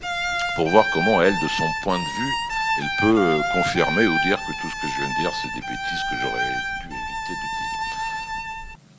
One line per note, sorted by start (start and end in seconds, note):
0.02 0.64 F5
0.65 1.23 G5
1.23 1.85 A5
1.89 2.49 A#5
2.49 2.80 A5
2.80 3.11 G5
3.16 3.74 F5
3.74 4.36 G5
4.36 5.61 A5
5.61 6.86 G5
6.90 8.75 A5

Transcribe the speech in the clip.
pour voir comment elle, de son point de vue, elle peut euh, confirmer ou dire que tout ce que je viens de dire, c'est des bêtises que j'aurais dû éviter de dire.